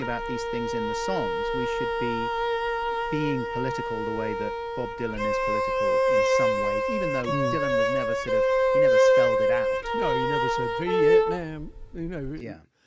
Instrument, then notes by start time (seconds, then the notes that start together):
violin
0.00 A#4
5.16 C5
7.25 C#5
8.27 C5
9.82 A#4
10.84 A4